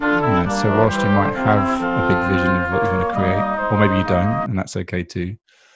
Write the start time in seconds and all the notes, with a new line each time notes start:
0.00 D3 D4 F4 A4
0.21 C4 E4
0.44 G3 A#3 D4 A#4
0.66 F3 A3
0.87 E3 G3 G4 C5
1.11 D3
1.33 C3 C4 F4
1.55 E4
1.78 F3 F4 A4
2.23 C5
2.70 A#3 C#5
3.12 G3 D#4 D#5
3.58 G#3 C5
4.03 A#3 D#5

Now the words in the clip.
you know so whilst you might have a big vision of what you want to create or maybe you don't and that's okay too